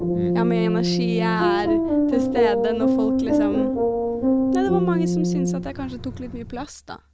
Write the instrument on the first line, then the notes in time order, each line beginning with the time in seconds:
tuba
0.00 F3
1.39 F4
1.65 E4
1.88 D4
2.10 C4
2.34 A#3
2.79 C4
3.28 D4
3.53 C4
3.75 A#3
4.21 C4
4.66 F3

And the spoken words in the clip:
Mm. Jeg har mye energi, jeg er til stede når folk liksom Nei, det var mange som syntes at jeg kanskje tok litt mye plass, da.